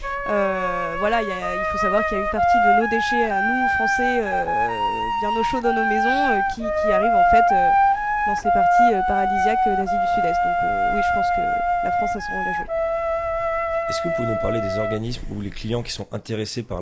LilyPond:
\new Staff \with { instrumentName = "flute" } { \time 4/4 \tempo 4 = 128 cis''2. dis''4~ | dis''4 f''4 gis''4 g''4~ | g''4 gis''16 g''16 gis''8 ais''2 | g''2 dis''4 f''4 |
g''4 gis''4 f''4 fis''4~ | fis''4 f''2.~ | f''2 gis''4 e''4~ | e''1 | }